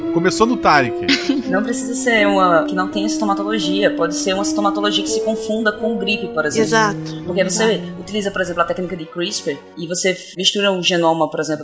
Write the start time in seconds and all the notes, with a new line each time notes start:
0.00 E4
0.72 F4
1.44 C4
2.17 D4
2.91 D#4
3.60 D4
4.35 D#4
5.07 A3
5.78 A#3
6.51 D#3
7.24 F3